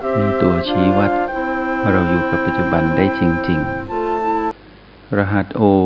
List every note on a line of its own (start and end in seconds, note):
0.00 0.64 C4
0.00 0.65 G4
0.00 4.51 C5
0.00 0.65 E5
0.64 1.28 D4
0.64 1.30 F4
0.64 1.26 F5
1.26 3.87 E4
1.26 3.84 G5
1.34 3.90 C4
3.87 4.51 A3
3.87 4.20 F4
3.87 4.51 A5
4.21 4.51 E4